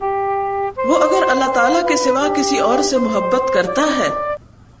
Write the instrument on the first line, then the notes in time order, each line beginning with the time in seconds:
saxophone
0.00 G4
0.75 C5
1.83 B4
2.18 G4
2.91 C5
3.65 D5